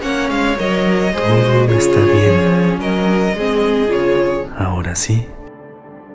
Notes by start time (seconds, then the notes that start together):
0.00 A#3 C#4 C#5 F#5
0.29 G#3 F5
0.57 F#3 A#4 D#5
1.13 G#3 G#4 C5
1.41 F#4
1.67 C#3 F4 G#4 C#5
2.22 F3 C#4
2.78 F#3 A#4 D#5
3.33 G#3 C4 G#4
3.87 C#3 F4 C#5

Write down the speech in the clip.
Todo está bien. Ahora sí,